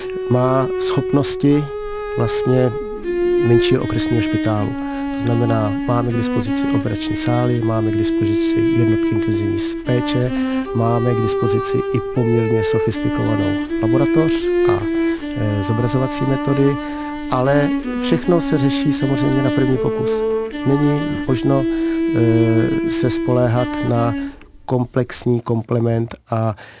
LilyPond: \new Staff \with { instrumentName = "viola" } { \time 4/4 \tempo 4 = 79 fis'2 gis'2 | f'4 dis'4 cis'2 | b8 cis'8 dis'4 e'2~ | e'4 d'8 c'8 g'2 |
a'4 d'4 e'4 f'8 e'8 | d'2. cis'8 b8 | cis'4 d'4 a4 d'4 | e'2. d'8 cis'8 | }